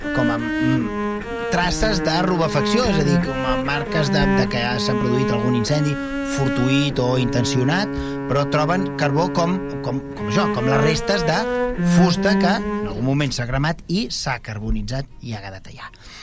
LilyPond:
\new Staff \with { instrumentName = "cello" } { \time 4/4 \tempo 4 = 148 d'4 dis'4 gis4 ais4 | dis2 gis4 g8 f8 | c'4 ais8 gis8 g4 gis4~ | gis2 cis'2~ |
cis'4 cis2.~ | cis1~ | cis4 gis4 a4 ais4 | b4 f4 g4 gis4 | }